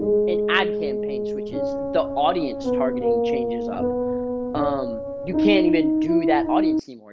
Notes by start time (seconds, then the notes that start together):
0.00 G#3
1.52 C#4
2.64 B3
3.00 A#3
3.79 B3
4.55 C#4
5.33 D#4
6.06 E4
6.43 D#4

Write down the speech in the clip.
an ad campaign switches, the audience targeting changes up. Um, you can't even do that audience anymore.